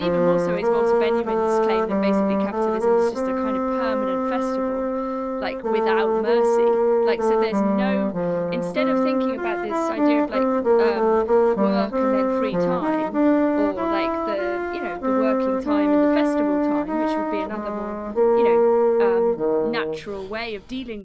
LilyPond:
\new Staff \with { instrumentName = "bassoon" } { \time 4/4 \tempo 4 = 96 f4 ais4 a4 g4 | a8 ais8 c'2.~ | c'4 a4 ais4. a8 | g4 f4 c'4 f'8 e'8 |
d'8 c'8 ais8 a8 ais8 g8 c'4 | f8 dis'8 d'4 e'4 f'4 | c'4 d'2 dis'4 | gis4 ais2 dis4 | }